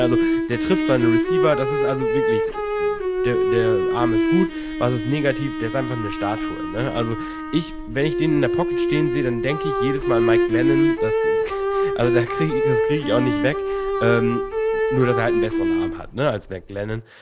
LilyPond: \new Staff \with { instrumentName = "viola" } { \time 4/4 \tempo 4 = 120 e'4 dis'4 e'8 fis'8 gis'4 | a'4 gis'4 fis'2 | e'4 dis'2.~ | dis'1 |
f'2. g'4 | f'4 e'4 a'4 g'4 | f'8 g'8 a'4 d'4 g'4~ | g'4 a'4 g'8 f'8 e'4 | }